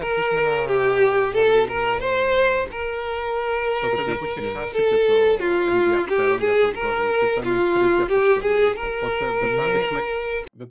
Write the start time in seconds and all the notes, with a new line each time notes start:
0.01 A#4
0.67 G4
1.33 A4
1.68 A#4
1.99 C5
2.71 A#4
4.73 A4
5.39 F4
6.09 G4
6.40 G#4
6.74 A#4
7.44 F4
8.09 G4
8.42 G#4
8.75 A#4